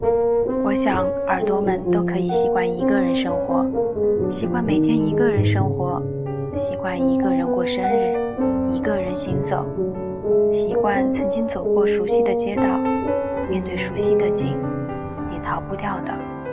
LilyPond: \new Staff \with { instrumentName = "tuba" } { \time 4/4 \tempo 4 = 129 ais4 c'4 cis'4 gis8 fis8 | f4 ais4 c'4 cis'8 c'8 | ais8 gis8 fis8 f8 dis4 gis8 gis,8 | cis2 cis'4 c'4 |
b4 ais4 c'4 cis'4 | cis4 fis4 gis4 ais8 c'8 | cis'4 gis4 ais4 c'4 | cis'4 fis4 gis4 cis4 | }